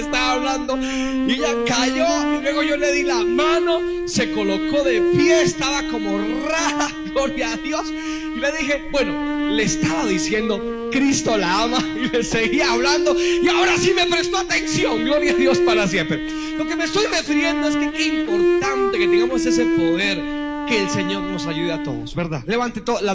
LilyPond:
\new Staff \with { instrumentName = "viola" } { \time 4/4 \tempo 4 = 87 d'4 c'4 ais8 c'8 d'8 dis'8 | f'2 dis'4 f'4 | dis'4. d'8 dis'2~ | dis'4 d'4 dis'4 ais4 |
dis'2 f'2~ | f'4 dis'4 f'4 dis'4~ | dis'4 d'4 dis'8 f'8 g'8 f'8 | e'4 d'2. | }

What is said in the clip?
estaba hablando, y ella cayó, y luego yo le di la mano, se colocó de pie, estaba como rara, gloria a Dios, y le dije, bueno, le estaba diciendo, Cristo la ama, y le seguía hablando, y ahora sí me prestó atención, gloria a Dios para siempre. Lo que me estoy refiriendo es que qué importante que tengamos ese poder que el Señor nos ayude a todos, ¿verdad? Levante la